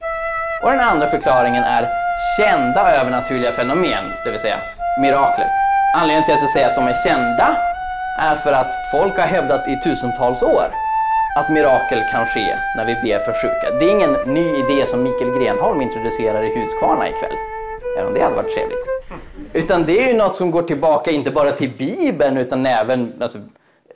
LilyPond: \new Staff \with { instrumentName = "flute" } { \time 4/4 \tempo 4 = 101 e''4 f''4 g''4 f''4~ | f''4 e''2. | f''4 g''4 a''4 f''4~ | f''4 fis''2.~ |
fis''2 a''4 g''4~ | g''2 e''4 d''4 | c''4 b'4. a'4.~ | a'2 b'4 a'8 b'16 c''16 | }